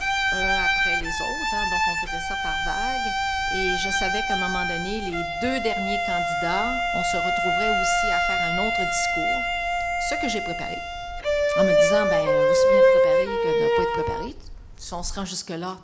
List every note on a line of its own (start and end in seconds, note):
0.00 1.02 G5
1.04 2.06 A5
2.06 5.11 G5
5.12 11.22 F5
11.23 12.25 D5
12.25 13.25 C5
13.25 14.27 A#4